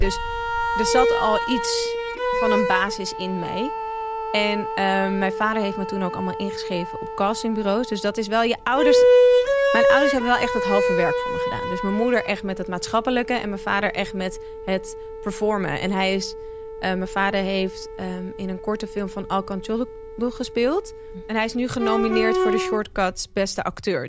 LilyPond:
\new Staff \with { instrumentName = "violin" } { \time 4/4 \tempo 4 = 84 ais'2. b'4 | a'1~ | a'1~ | a'16 b'4 cis''4 b'4.~ b'16~ |
b'4~ b'16 a'2~ a'8.~ | a'1~ | a'1~ | a'2~ a'8 g'8 fis'4 | }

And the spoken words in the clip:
Dus er zat al iets van een basis in mij. En ehm, mijn vader heeft me toen ook allemaal ingeschreven op castingbureaus. Dus dat is wel je ouders. Mijn ouders hebben wel echt het halve werk voor me gedaan. Dus mijn moeder echt met het maatschappelijke en mijn vader echt met het performen. En hij is, eh, mijn vader heeft ehm, in een korte film van Alcan Cholo gespeeld. En hij is nu genomineerd voor de Shortcuts beste acteur.